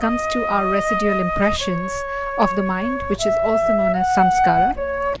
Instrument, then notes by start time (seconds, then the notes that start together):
flute
0.00 D#5
1.58 C#5
3.18 E5
3.93 F#5
4.75 C#5